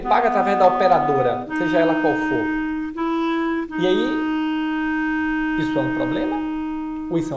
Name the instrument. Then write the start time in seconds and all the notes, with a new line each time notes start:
clarinet
0.03 B3
1.46 D#4
2.93 E4
3.68 D#4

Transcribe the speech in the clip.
paga através da operadora, seja ela qual for. E aí, isso é um problema ou isso é